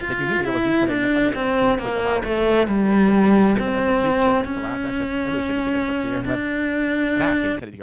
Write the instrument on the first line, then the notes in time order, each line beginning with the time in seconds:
cello
0.00 F4
0.44 E4
0.88 D4
1.34 C4
1.78 A#3
2.23 A3
2.67 G3
3.59 C4
4.45 C#4
6.24 D4